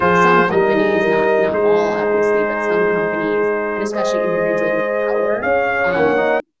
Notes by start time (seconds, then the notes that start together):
0.00 F3 F4 G#4 C5
0.50 G3 D#4 A#4 D#5
0.76 G#4
1.00 A#4
1.50 G#3 G#4 C5
3.90 G#4 C5 D#5
5.41 C#4 C#5 F5
5.92 A#3 C#4 F#5
6.17 D#4